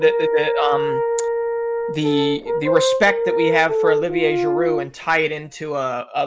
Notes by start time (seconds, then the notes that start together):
0.00 A#4
2.01 A4
2.45 A#4
2.64 C5
3.05 A#4
3.67 A4
4.08 F4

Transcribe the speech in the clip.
the, the, the um the the respect that we have for Olivier Giroud and tie it into a, a